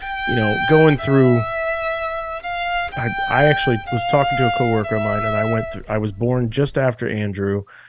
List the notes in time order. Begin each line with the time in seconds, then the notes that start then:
0.00 G5
0.98 E5
2.42 F5
2.91 G5
3.86 F5
4.83 E5